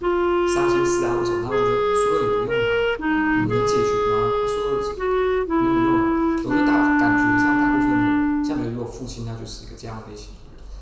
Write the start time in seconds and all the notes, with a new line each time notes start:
0.01 F4
1.48 G#4
2.47 A#4
2.98 D#4
3.47 G#4
4.97 F#4
5.46 E4
6.45 D4